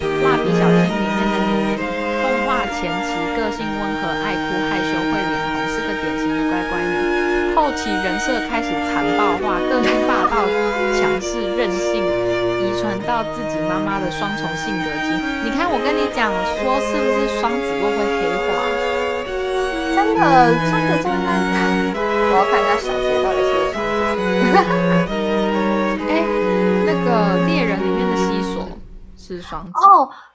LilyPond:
<<
  \new Staff \with { instrumentName = "violin" } { \time 4/4 \tempo 4 = 67 dis''2 f''2 | g''2. gis''4~ | gis''8 fis''4 f''4 dis''4 f''8~ | f''8 d''2 dis''4 g''8~ |
g''4. dis''2 f''8~ | f''4. fis''4 gis''4 fis''8~ | fis''8 e''4 dis''4 e''8 fis''8 cis''8 | dis''8 cis''8 b'4 cis''4 ais'4 | }
  \new Staff \with { instrumentName = "violin" } { \time 4/4 g'8 gis'8 ais'4 c''4 ais'4~ | ais'1~ | ais'2 gis'8 fis'4 b'8~ | b'8 ais'2.~ ais'8~ |
ais'4. gis'8 ais'8 c''4 cis''8~ | cis''2~ cis''8 b'4 ais'8~ | ais'8 b'8 cis''8 dis''8 cis''8 b'4. | ais'4 gis'2 fis'4 | }
  \new Staff \with { instrumentName = "viola" } { \time 4/4 ais4 dis'2 d'4 | dis'2.~ dis'8 f'8~ | f'8 dis'4 d'4 dis'4 gis'8 | fis'8 f'2 dis'4.~ |
dis'2~ dis'8 gis'4.~ | gis'4. fis'8 e'4 dis'8 cis'8~ | cis'8 gis'4 fis'4 gis'4. | dis'2 cis'2 | }
  \new Staff \with { instrumentName = "cello" } { \time 4/4 dis8 f8 g4 gis4 ais4 | dis2~ dis8 dis'4 d'8~ | d'8 dis'4 ais4 b4 gis8~ | gis8 ais4 ais,4 dis4.~ |
dis8 dis'8 cis'8 c'8 ais8 gis4 cis'8~ | cis'8 b4 ais4 e4 fis8~ | fis8 gis8 ais8 b8 ais8 gis8 fis8 f8 | g4 gis8 fis8 f4 fis4 | }
>>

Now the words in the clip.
蜡笔小新里面的妮妮动画前期个性温和爱哭害羞会脸红是个典型的乖乖女，后期人设开始残暴化，个性霸道强势任性，遗传到自己妈妈的双重性格基因。你看我跟你讲说是不是双子座会黑化？真的双子座应该我要看一下小杰到底是不是双子座。哎，那个猎人里面的西索是双子哦，